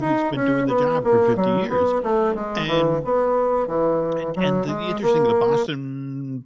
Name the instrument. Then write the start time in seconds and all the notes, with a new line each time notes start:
bassoon
0.00 D#4
0.35 C#4
0.67 B3
1.03 A#3
1.35 F#3
1.68 B3
2.03 A3
2.34 G#3
2.66 E3
3.04 B3
3.67 E3
4.35 F#3
4.66 G#3
5.02 A#3